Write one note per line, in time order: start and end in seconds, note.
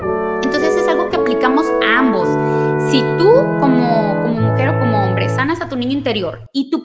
0.00 0.55 F#3
0.00 0.56 A3
0.00 1.09 F#4
0.00 1.10 D5
0.56 1.11 G#3
0.56 1.09 B3
1.09 2.20 A3
1.09 1.62 C#4
1.09 2.19 E4
1.09 2.19 C#5
1.62 1.89 B3
1.93 3.27 A3
2.19 3.29 D3
2.19 3.28 F#4
2.19 4.35 B4
3.27 4.37 E3
3.27 4.36 G#3
3.27 3.84 E4
3.84 4.37 D4
4.35 5.47 A2
4.35 5.46 E3
4.35 5.46 C#4
4.35 5.44 A4